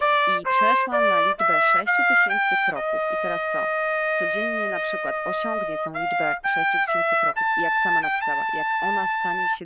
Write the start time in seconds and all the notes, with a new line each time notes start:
0.00 D5
0.45 C5
0.92 D5
1.38 E5
1.86 F5
2.29 G5
2.75 D#5
5.93 F5
6.43 G5
6.87 E5
7.35 A5
8.03 G5
8.21 A5